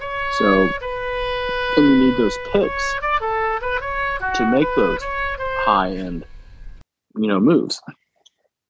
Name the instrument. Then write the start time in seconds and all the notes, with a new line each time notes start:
oboe
0.00 C#5
0.81 B4
2.61 C#5
3.01 D5
3.20 A4
3.61 B4
3.80 C#5
4.20 F#4
4.60 B4
5.00 C#5
5.38 C5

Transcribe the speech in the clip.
So, and you need those picks to make those high end, you know, moves.